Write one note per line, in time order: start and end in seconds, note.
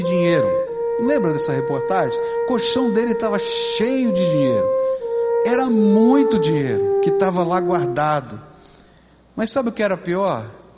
0.00 0.67 C5
0.67 4.00 A#4
4.01 5.00 C5
5.00 5.66 A#4
5.66 6.64 A4
6.64 7.31 G4
7.33 7.99 F4